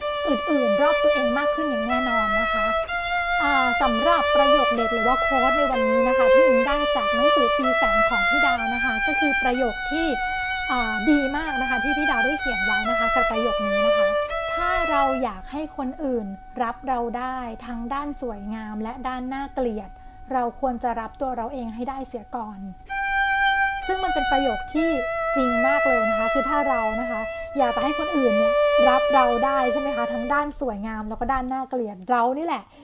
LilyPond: \new Staff \with { instrumentName = "violin" } { \time 4/4 \tempo 4 = 63 d''2 e''4 f''4 | d''4 e''4 c''4 d''4 | e''8 f''8 g''4 fis''2 | g''4 fis''8 e''8 d''4 e''4 |
fis''1~ | fis''1 | g''4 fis''4 e''2~ | e''4 d''2. | }